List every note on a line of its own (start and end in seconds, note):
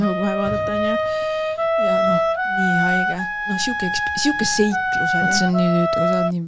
0.00 1.56 D#5
1.56 2.35 E5
2.36 3.15 F#5
3.17 4.71 G#5
4.71 5.50 F#5
5.52 6.31 E5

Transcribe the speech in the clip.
-hmm. nagu kohe vaadata, onju. Ja noh, nii haige, noh sihuke, sihuke seiklus oli see on nii tüütu, kui sa oled nii